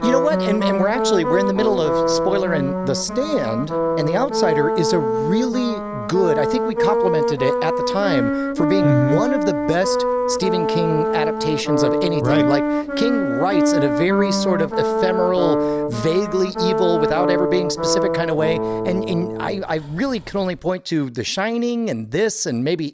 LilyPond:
\new Staff \with { instrumentName = "bassoon" } { \time 4/4 \tempo 4 = 98 e8 fis8 g8 a8 b8 b,8 e4 | fis4 gis4 e4 a4~ | a4 gis4 a4 ais4 | b4 cis'4 d'2 |
b4 a2 d4 | d'4 cis'4 d'4 g4 | a4 d4 gis4 a4 | d4 e4 a,2 | }